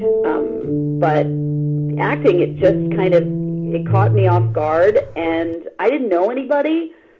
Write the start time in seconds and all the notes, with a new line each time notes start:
0.00 A3
0.63 D3
2.60 E3
3.88 A2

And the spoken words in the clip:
um, but acting it just kind of it caught me off guard, and I didn't know anybody.